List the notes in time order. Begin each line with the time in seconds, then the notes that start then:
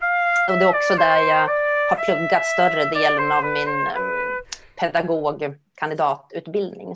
0.00 F5
0.49 E5
0.73 D5
0.98 C5
1.46 D5
1.97 E5
2.94 D5
3.18 C5
3.42 B4
3.66 C5
3.94 B4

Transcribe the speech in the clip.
Och det är också där jag har pluggat större delen av min ehm, pedagogkandidatutbildning.